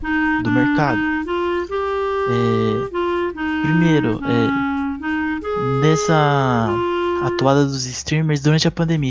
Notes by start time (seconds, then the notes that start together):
0.02 D#4
0.43 D4
0.83 D#4
1.25 F4
1.68 G4
2.91 F4
3.34 D#4
4.18 C#4
4.99 D#4
5.41 G#4
6.64 F4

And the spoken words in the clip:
Do mercado. É, primeiro, é, nessa atuada dos streamers durante a pandemia.